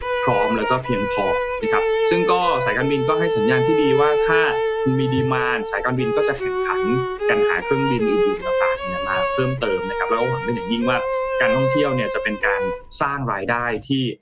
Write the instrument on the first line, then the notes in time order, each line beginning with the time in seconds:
violin
0.01 B4
0.59 A#4
0.83 B4
1.60 A4
2.40 B4
2.78 A4
5.97 G#4
6.39 F#4
7.19 G#4
7.60 A#4
7.99 G#4
8.41 C5
8.77 C#5
9.61 A#4
10.81 C5
12.40 B4